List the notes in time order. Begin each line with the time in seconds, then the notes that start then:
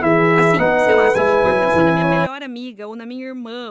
0.00 E3 E4 G#4 E5
0.58 B3 D#4 B4 F#5
0.86 A3
1.14 G#3 E4 G#5
1.43 F#3
1.74 E3
2.01 C#5